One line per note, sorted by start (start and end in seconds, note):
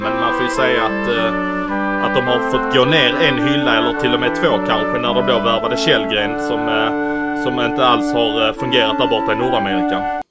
0.00 0.25 C4
0.00 1.09 E4
0.00 0.55 G4
0.00 1.11 C5
0.25 0.54 B3
0.55 0.83 A3
0.55 1.68 A4
0.86 1.14 G3
1.09 2.21 D4
1.09 1.68 D5
1.16 1.67 F#3
1.67 2.23 G3
1.67 2.51 G4
1.67 2.22 B4
2.22 2.80 A3
2.22 2.80 C4
2.22 2.78 C5
2.51 2.79 F#4
2.80 3.09 B3
2.80 5.61 D4
2.80 3.65 G4
2.80 3.36 B4
3.10 3.35 C4
3.35 3.91 D4
3.35 4.48 A4
3.65 3.92 E4
3.92 4.19 D3
3.92 4.20 F#4
4.19 4.47 E3
4.19 4.47 G4
4.47 5.03 F#3
4.47 5.03 A4
4.47 5.05 D5
5.03 5.59 G3
5.03 5.61 B4
5.03 6.14 E5
5.59 6.15 A3
5.59 6.15 C#4
5.59 10.22 A4
6.14 7.85 D3
6.14 8.54 D4
6.14 8.53 F#5
7.86 8.55 D4
8.54 9.67 C#4
8.54 8.82 E4
8.54 9.40 A5
8.83 9.11 D4
9.11 9.67 E4
9.40 9.67 G5
9.67 10.22 D4
9.67 10.22 F#5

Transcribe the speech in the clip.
Men man får ju säga att eh, att de har fått gå ner en hylla eller till och med två kanske när de då värvade Källgren som, eh, som inte alls har eh, fungerat där borta i Nordamerika.